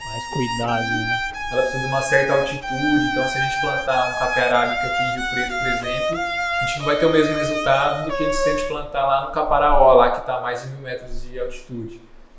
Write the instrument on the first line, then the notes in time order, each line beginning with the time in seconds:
violin
0.00 A#5
0.67 G5
1.34 G#5
2.62 G5
3.88 G#5
4.54 F5
5.17 F#5
5.49 F5
5.83 D#5
6.14 F5
6.80 D#5
8.09 C#5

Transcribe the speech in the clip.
Mais cuidado, né? Ela precisa de uma certa altitude, então se a gente plantar um café arábica aqui em Rio Preto, por exemplo, a gente não vai ter o mesmo resultado do que a gente plantar lá no Caparaó, lá que está a mais de mil metros de altitude.